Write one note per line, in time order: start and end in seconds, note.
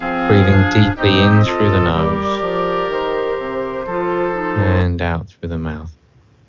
0.00 0.96 F3
0.00 0.47 C4
0.00 0.96 G#4
0.00 0.94 F5
0.48 0.95 D4
0.95 1.93 C4
0.95 1.44 D#4
0.95 1.44 G4
0.95 1.93 D#5
1.44 1.92 F4
1.44 1.92 A4
1.92 2.41 G3
1.92 3.87 G4
1.92 3.85 A#4
1.92 2.91 D5
2.41 2.88 F3
2.88 3.37 D#3
2.88 4.82 C5
3.37 3.86 C3
3.86 4.82 F3
3.86 4.32 F4
3.86 4.82 A4
4.32 4.80 D#4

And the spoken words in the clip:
breathing deeply in through the nose and out through the mouth.